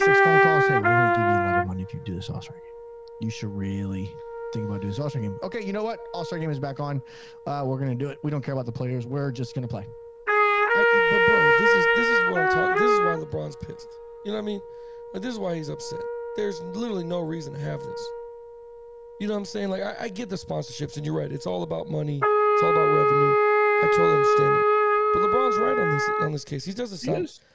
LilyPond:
\new Staff \with { instrumentName = "trumpet" } { \time 4/4 \tempo 4 = 73 g'4 f'4 ais'2~ | ais'1~ | ais'1~ | ais'8 gis'8 ais'2 fis'8 gis'8 |
ais'1~ | ais'1~ | ais'2. gis'4~ | gis'1 | }